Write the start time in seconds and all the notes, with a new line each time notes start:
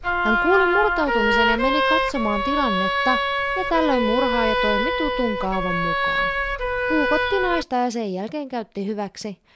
0.03 F4
1.07 A#4
1.58 C5
2.14 C#5
3.73 B4
5.51 C#5
6.59 B4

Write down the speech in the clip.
Hän kuuli murtautumisen ja meni katsomaan tilannetta, ja tällöin murhaaja toimi tutun kaavan mukaan. Puukotti naista ja sen jälkeen käytti hyväksi,